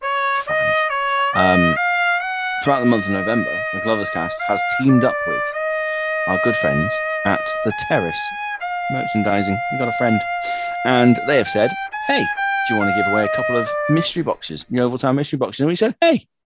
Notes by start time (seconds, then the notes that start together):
0.01 C#5
0.46 D#5
0.89 C#5
1.33 D#5
1.76 F5
2.20 F#5
2.65 D#5
4.38 F5
4.88 D5
5.53 D#5
7.69 G#5
8.60 F5
11.44 G5
11.91 G#5
12.36 G5
12.80 F5
13.23 D#5
13.66 D5